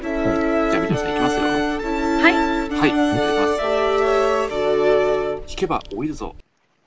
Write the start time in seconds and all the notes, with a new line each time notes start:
0.00 C#4 E4 A4 E5
0.91 D4 F#5
1.79 C#4 E4 A5
2.68 D4 F#5
3.14 A4 D5
3.58 A3 G4 E5
4.04 C#5
4.49 D3 F#4 A4 D5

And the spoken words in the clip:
はい。じゃあ、みどりさんいきますよ。はいはい。え？じゃあ、いきます。引けば老いるぞ。